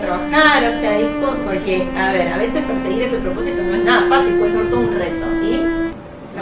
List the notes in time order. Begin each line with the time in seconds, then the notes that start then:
0.00 D4
1.69 C4
3.38 F4
5.09 E4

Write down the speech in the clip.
trabajar, o sea, porque, a ver, a veces perseguir ese propósito no es nada fácil, puede ser todo un reto, y